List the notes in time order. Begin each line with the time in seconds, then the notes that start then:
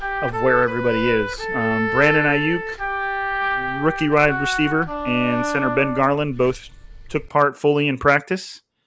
0.00 G4
0.32 A4
0.66 B4
1.38 A4
2.78 G4
4.16 F#4
4.86 D4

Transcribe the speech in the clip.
of where everybody is. Um, Brandon Aiyuk, rookie wide receiver, and center Ben Garland both took part fully in practice.